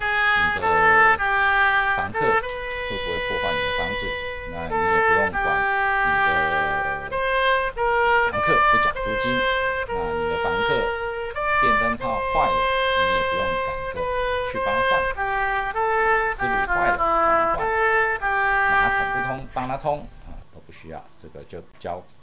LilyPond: \new Staff \with { instrumentName = "oboe" } { \time 4/4 \tempo 4 = 99 gis'4 a'4 g'4. a'8 | b'2.~ b'8. a'16~ | a'8. g'2. c''16~ | c''8. ais'4 d''4 c''4~ c''16~ |
c''16 ais'2~ ais'8 d''4 c''16~ | c''2. b'4 | c''4 g'4 a'4 g'8 f'8 | e'4 a'4 g'2 | }